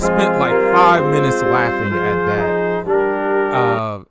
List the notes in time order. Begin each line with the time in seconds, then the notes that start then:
0.00 F3 G#3 C4 F4
0.47 G3 A#3
0.92 G#3 C4 F4 C5
1.42 G3
1.89 F3 F4 G#4
2.39 D#4
2.84 G3 D4 G4 A#4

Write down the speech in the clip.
spent like five minutes laughing at that uh